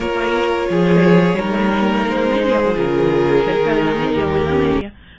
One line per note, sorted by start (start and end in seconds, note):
0.00 0.69 A#3
0.00 1.36 F4
0.00 0.67 A#4
0.00 2.06 C#5
0.69 1.35 F3
0.69 1.38 G#4
1.35 2.04 G3
1.35 2.75 D#4
1.35 2.42 A#4
2.07 2.76 G#3
2.07 2.78 C5
2.43 4.14 G#4
2.75 3.45 C#3
2.75 3.44 F4
2.75 4.81 A#4
3.44 4.14 D#3
3.44 4.47 D#4
4.14 4.81 D#2
4.14 4.81 G4
4.49 4.81 C#4